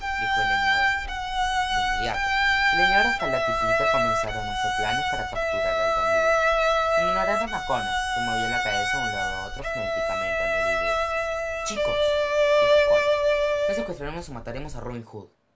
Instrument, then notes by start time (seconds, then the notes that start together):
violin
0.00 G5
1.08 F#5
2.13 G5
3.19 E5
4.28 F#5
5.35 E5
7.47 F#5
9.63 E5
11.76 D5